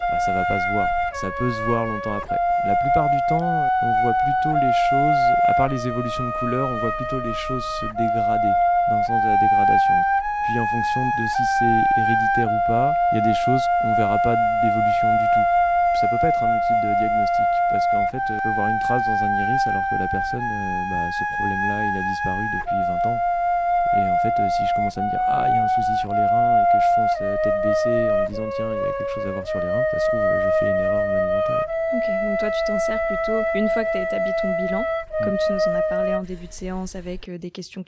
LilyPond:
\new Staff \with { instrumentName = "flute" } { \time 4/4 \tempo 4 = 53 f''4 cis''4 f''4 fis''4 | f''4 dis''2 f''4 | g''4 gis''4 g''4 f''4~ | f''1 |
g''2 gis''2 | f''2 fis''4 f''4 | dis''4 cis''4 dis''2 | e''2. dis''4 | }